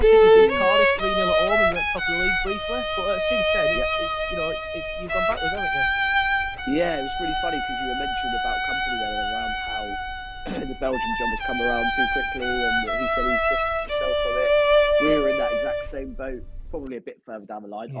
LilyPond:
\new Staff \with { instrumentName = "violin" } { \time 4/4 \tempo 4 = 121 a'4 cis''4 dis''4 e''8 gis''8 | fis''4 dis''2.~ | dis''2~ dis''16 e''8 fis''8 g''8.~ | g''4~ g''16 fis''2~ fis''8.~ |
fis''1~ | fis''2 a''4 g''4~ | g''4 fis''4 e''2 | d''1 | }